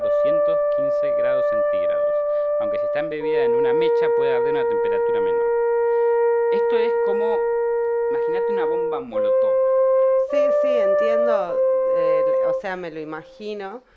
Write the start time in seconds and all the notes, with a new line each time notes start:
0.00 D5
3.19 A#4
9.12 C5
10.29 D5
11.47 C5